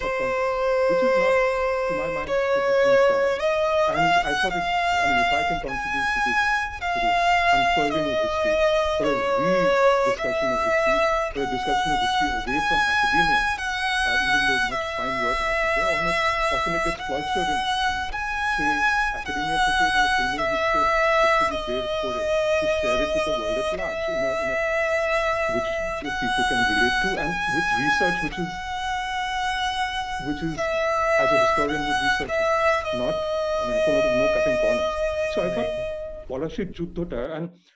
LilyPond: \new Staff \with { instrumentName = "violin" } { \time 4/4 \tempo 4 = 53 c''2 cis''4 dis''8 f''16 fis''16 | f''4 gis''4 f''4 dis''4 | cis''4 e''4 fis''4 gis''4 | fis''4 e''2 fis''4 |
gis''4 fis''4 e''4 dis''4~ | dis''4 e''2 fis''4 | gis''4 fis''2 e''4 | fis''8 e''8 dis''2. | }